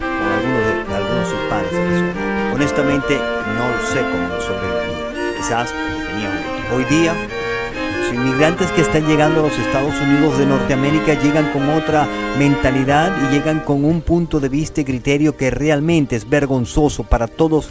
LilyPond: <<
  \new Staff \with { instrumentName = "violin" } { \time 4/4 \tempo 4 = 140 c''2 d''4 c''4~ | c''4 ais'4 c''4 d''4 | f''2 d''2 | ais''4 g''2. |
gis''4 g''4 gis''4 g''4 | f''4 dis''4 gis''4 f''4 | dis''4 f''2 dis''4 | f''2 dis''2 | }
  \new Staff \with { instrumentName = "oboe" } { \time 4/4 g'4 a'4 ais'2 | a'4 g'4 f'2~ | f'1 | ais'2. c''4~ |
c''4 cis''4 c''4 ais'8 dis''8 | c''4 ais'4 c''4 gis'4 | ais'4 c''4 ais'8 gis'8 g'4 | c''4 ais'8 gis'8 g'2 | }
  \new Staff \with { instrumentName = "viola" } { \time 4/4 e'4. f'8 g'2 | f'4 d'8 dis'8 d'8 c'8 ais4 | c'8 ais8 c'4 ais2 | f'8 d'8 dis'2.~ |
dis'4 ais'4 dis'8 f'8 g'4 | gis'4 g'8 f'8 dis'4 cis'4 | ais4 dis'4 d'4 dis'4~ | dis'4 d'4 ais2 | }
  \new Staff \with { instrumentName = "cello" } { \time 4/4 c'8 b8 a4 g8 f8 dis4 | f4 g4 a4 ais4 | a2 ais2 | d'8 ais8 dis'4. d'8 c'8 ais8 |
gis4 ais4 c'8 d'8 dis'8 c'8 | gis4 ais8 cis'8 c'4 cis'4 | g4 gis4 ais4 c'8 ais8 | gis4 ais4 dis2 | }
>>